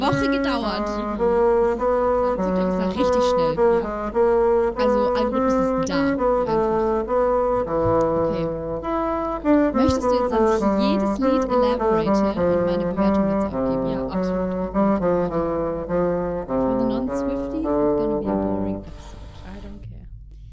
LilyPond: \new Staff \with { instrumentName = "bassoon" } { \time 4/4 \tempo 4 = 102 cis'4 gis4 ais4 b4 | fis4 b4 ais8 gis8 ais4 | b4 c'4 cis'8 b8 a4 | b4 e2 e'4 |
d'8 c'8 b8 a8 g4 c'8 b8 | a8 g8 f4 g4 c4 | fis4 g8 f8 e4 f4 | c4 cis4 d4 g,4 | }